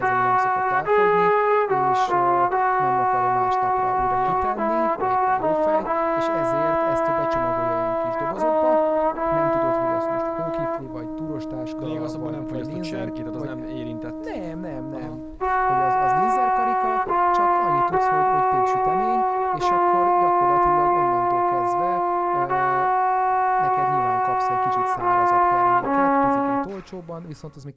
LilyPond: \new Staff \with { instrumentName = "trombone" } { \time 4/4 \tempo 4 = 72 fis'4 gis'4 fis'8 f'8 fis'4~ | fis'4. e'8 fis'8 dis'8 e'4~ | e'2 dis'4 e'4~ | e'4 dis'2.~ |
dis'2~ dis'8 fis'4.~ | fis'8 f'4 fis'2 f'8~ | f'2. fis'4~ | fis'2 f'4 cis'4 | }